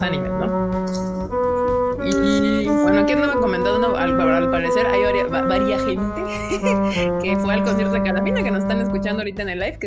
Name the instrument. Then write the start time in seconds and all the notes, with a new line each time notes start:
bassoon
0.00 F#3
1.29 B3
1.97 C#4
2.64 D4
3.30 B3
3.96 C4
4.62 B3
5.28 C4
5.95 G#3
6.60 G3
6.93 F3
7.25 G3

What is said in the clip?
animes, ¿no? Y bueno, aquí andaban comentando, al, al parecer hay varias, gente que fue al concierto de Calafina, que nos están escuchando ahorita en el live, que